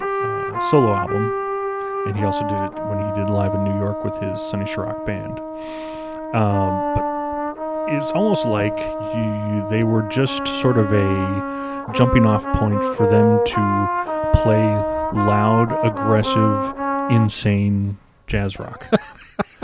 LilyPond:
\new Staff \with { instrumentName = "trombone" } { \time 4/4 \tempo 4 = 111 g'4 f'4 g'2 | d'4 dis'2.~ | dis'1 | d'2 dis'2~ |
dis'2. cis'4~ | cis'2 c'4 cis'8 c'8 | ais4 f'4 dis'2 | f'4 dis'8 cis'8 c'4 cis'4 | }